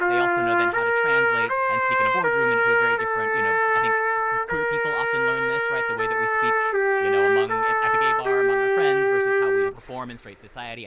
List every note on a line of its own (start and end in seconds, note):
0.00 0.73 F4
0.73 1.48 A#4
1.49 2.23 C5
2.23 2.98 A#4
2.98 4.48 A4
4.49 5.98 A#4
5.98 6.73 A4
6.73 7.48 G4
7.49 8.24 A4
8.25 9.75 G4